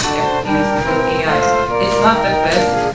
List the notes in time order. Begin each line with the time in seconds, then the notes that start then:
0.00 D3 F#4 D5 A5
0.23 C5
0.43 G3 D4 A#4 G5
0.82 E3 C4
1.24 A3 F4 C5 F5
1.68 A#3 A#4 D5
2.09 D#3 D#4 G5
2.50 A#2 D4 F5
2.73 G#4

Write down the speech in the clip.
everything is to do AI. It's not the first